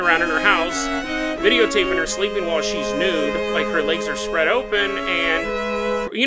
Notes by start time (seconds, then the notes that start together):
0.00 C4 D#4 D#5 G#5
0.53 E5
0.68 A#3 C#4 F#5
1.02 C4 D#4 D#5
1.37 C#4 E4 C#5 E5
1.73 F#4 D#5
2.05 G#3 G#4 C5
4.72 C#4 C#5 E5
5.42 G#3 B4